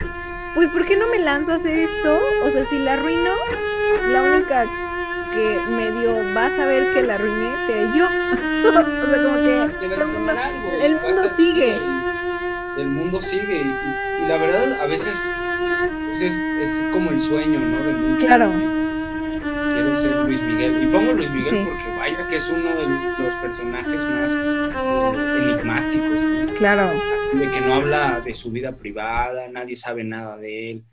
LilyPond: \new Staff \with { instrumentName = "cello" } { \time 4/4 \tempo 4 = 68 f'2 gis'4 ais'4 | gis'8 fis'8 f'2 fis'4 | f'4. dis'8 d'4 f'4~ | f'2. g'4~ |
g'4 f'4 dis'2~ | dis'2 d'4 dis'4 | f'2. d'4 | c'8 d'8 dis'4 gis'4 g'8 f'8 | }